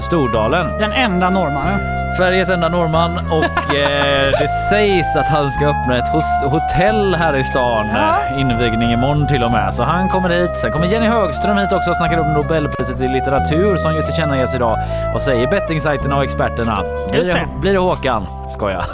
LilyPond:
\new Staff \with { instrumentName = "flute" } { \time 4/4 \tempo 4 = 111 cis''4 dis''4 f''2~ | f''2 cis''4 dis''4 | f''4 g''4 gis''4 f''4 | fis''4 gis''2 f''4~ |
f''4 fis''4 gis''4 dis''4~ | dis''4 f''2 cis''4 | fis''4 dis''4 e''4 fis''8 e''8 | dis''4 cis''2 b'4 | }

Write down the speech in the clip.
Stordalen. Den enda norrmannen. Sveriges enda norrman och eh, det sägs att han ska öppna ett hotell här i stan. Ja. Eh, Invigning imorgon till och med. Så han kommer hit. Sen kommer Jenny Högström hit också och snackar om Nobelpriset i litteratur som ju tillkännages idag. Vad säger bettingsajterna och experterna? Blir det, blir det Håkan?